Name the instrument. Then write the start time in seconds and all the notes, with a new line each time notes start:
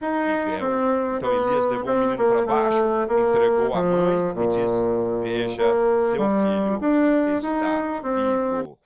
bassoon
0.01 D#4
0.60 C4
1.22 B3
1.86 C4
2.17 A#3
2.45 A3
3.08 A#3
3.73 F3
4.34 A#2
5.58 A#3
6.17 G3
6.80 D4
7.42 D#4
8.02 C4